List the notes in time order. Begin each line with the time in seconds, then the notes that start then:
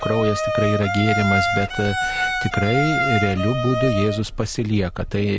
0.00 D#5
0.83 F5
1.70 F#5
2.51 F5
3.36 D#5